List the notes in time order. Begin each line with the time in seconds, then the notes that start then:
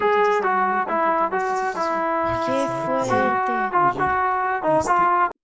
0.00 G#4
0.43 F#4
0.88 E4
1.31 F#4
1.75 E4
3.09 F#4
3.72 F4
3.99 F#4
4.62 D#4
4.86 F4